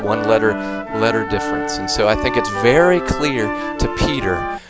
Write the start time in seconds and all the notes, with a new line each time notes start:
0.00 B3 F#4 D5
0.06 D4
0.26 A3
0.42 G3 B4 E5
0.85 A3 C#4 A4
1.25 D3 D4 F#5
1.92 E4
2.07 D4 F#4 D5 A5
2.50 B3 G4 G5
2.92 C4 E5 A5
3.33 D4 F4 D5
3.56 E4
3.74 F4 A4
3.97 C4
4.15 G#3 D5 G5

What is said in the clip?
one letter letter difference. And so I think it's very clear to Peter